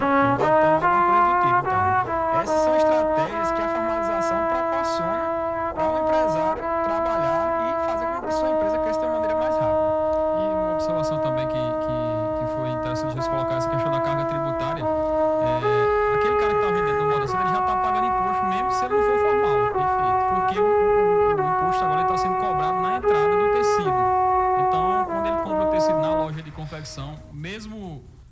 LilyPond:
\new Staff \with { instrumentName = "trombone" } { \time 4/4 \tempo 4 = 73 cis'8 dis'8 f'4 fis'8 e'8 dis'4 | e'2. dis'4 | e'2 dis'2~ | dis'1 |
e'2 dis'4 gis'4~ | gis'4 fis'2 gis'4 | fis'4 gis'4 fis'2 | gis'4 fis'4. e'8 dis'4 | }